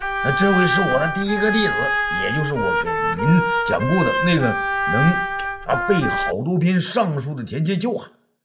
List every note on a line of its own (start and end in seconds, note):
0.00 1.25 G4
1.27 2.53 G#4
2.55 2.84 A#4
2.84 3.16 A4
3.17 3.78 A#4
3.78 4.39 C5
4.39 5.66 G4
5.70 6.01 F4
6.01 6.32 G4